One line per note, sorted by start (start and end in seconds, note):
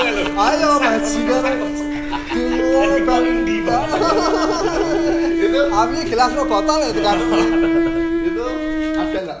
0.00 2.29 D4
2.29 3.82 E4
3.82 4.59 D#4
4.61 6.15 E4
6.18 6.92 D#4
6.92 8.44 E4
8.44 9.18 D#4